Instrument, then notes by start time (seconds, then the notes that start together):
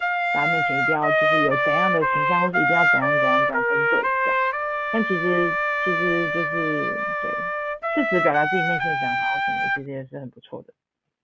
trumpet
0.00 F5
1.01 D#5
1.50 D5
2.01 C5
2.53 F5
3.01 D5
3.53 A#4
4.03 C5
4.52 D5
7.82 E5
8.33 F#5
8.79 G5